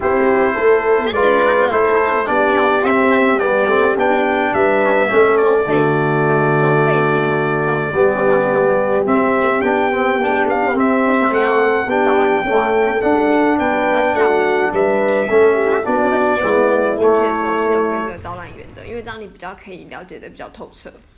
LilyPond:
<<
  \new Staff \with { instrumentName = "trumpet" } { \time 4/4 \tempo 4 = 106 c''2 d''4 c''4 | d''4 e''4 d''4 g''4 | e''4. d''2~ d''8~ | d''1 |
e''4 g''4. f''8 e''4 | fis''4 g''2 fis''4 | g''4 fis''4 e''2 | d''2 cis''2 | }
  \new Staff \with { instrumentName = "horn" } { \time 4/4 g'4 a'4 b'4 a'4 | g'1 | b'4 a'4 fis'2~ | fis'2 g'2~ |
g'1 | a'4 g'4 a'2 | b'4 fis'4 b'4 a'8 g'8 | fis'4 e'2. | }
  \new Staff \with { instrumentName = "trombone" } { \time 4/4 e'2 f'4 e'4 | d'4 c'4 b8 c'8 d'4~ | d'4 cis'4 a2~ | a2 b2 |
c'4 d'8 c'8 d'4 c'4~ | c'4 d'4 a4 d'4~ | d'2. cis'4 | d'4 b4 a2 | }
  \new Staff \with { instrumentName = "tuba" } { \time 4/4 c'4 a4 gis4 a4 | b4 c'4 g8 a8 b4 | g4 a4 d2~ | d2 g2 |
c'4 b2 c'4 | a4 b4 cis'4 d'4 | b4 a4 g4 a4 | b4 gis4 a2 | }
>>